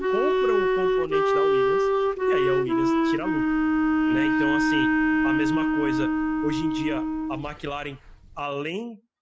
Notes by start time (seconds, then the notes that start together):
0.00 F#4
1.09 G4
2.16 F#4
2.66 E4
3.20 D#4